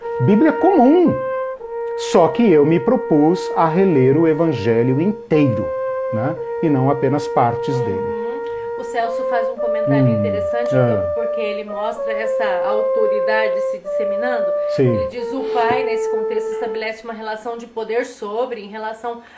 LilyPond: \new Staff \with { instrumentName = "horn" } { \time 4/4 \tempo 4 = 113 ais'2 c''4 ais'4~ | ais'1~ | ais'2 c''2 | ais'1~ |
ais'4 c''4 d''2~ | d''2 dis''8 cis''8 c''4~ | c''2 d''2 | c''8 ais'8 a'2. | }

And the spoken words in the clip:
Bíblia comum. Só que eu me propus a reler o Evangelho inteiro, né? e não apenas partes dele. O Celso faz um comentário Hum, interessante é. porque ele mostra essa autoridade se disseminando. Sim. Ele diz o pai, nesse contexto, estabelece uma relação de poder sobre, em relação